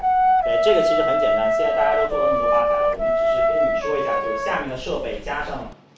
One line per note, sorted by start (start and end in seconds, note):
0.00 0.42 F#5
0.42 2.10 E5
2.10 2.95 D5
2.97 3.81 E5
3.81 4.66 C#5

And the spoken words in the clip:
对，这个其实很简单，现在大家都做了那么多吧台了，我们只是跟你说一下，就是下面的设备加上。